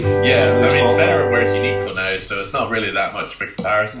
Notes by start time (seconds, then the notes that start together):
0.00 G2 B3 D4 G4